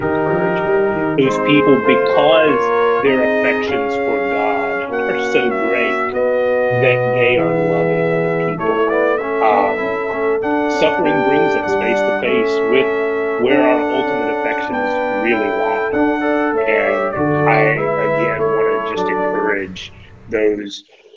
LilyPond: <<
  \new Staff \with { instrumentName = "trumpet" } { \time 4/4 \tempo 4 = 98 ais'2 c''2 | cis''4 dis''4 f''2 | fis''4 e''4 dis''2 | e''2 cis''8 d''8 e''4~ |
e''4 fis''4 g''4 fis''4 | e''2 fis''2 | g''2 fis''4 e''4 | d''4 e''4 cis''4 d''4 | }
  \new Staff \with { instrumentName = "horn" } { \time 4/4 g'2 dis'8 gis'8 c''4 | ais'4 gis'2. | fis'1 | gis'2 e'4 a'4~ |
a'2 g'4 d''4 | a'1 | b'4 a'4. d''8 cis''4 | a'4 b'4 a'2 | }
  \new Staff \with { instrumentName = "trombone" } { \time 4/4 dis'2 c'4 f'8 fis'16 f'16~ | f'4 dis'4 cis'2~ | cis'2 b2~ | b2 a8 b8 cis'8 d'8 |
e'8 cis'8 d'2. | cis'2 d'2~ | d'4 e'4 d'8 a'4 g'8 | fis'4 e'2 d'4 | }
  \new Staff \with { instrumentName = "tuba" } { \time 4/4 dis8 f8 g8 dis8 gis4 a4 | ais4 c'4 cis'2 | ais2 b4 b,4 | e2 a4. b8 |
cis'8 a8 d'8 cis'8 b8 a8 g4 | a2 d'4 cis'4 | b4 cis'4 d'4 a4 | d4 gis4 a4 fis4 | }
>>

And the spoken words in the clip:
encouragement, those people because their affections for God are so great that they are loving other people. Um, suffering brings us face to face with where our ultimate affections really lie. And I, again, want to just encourage those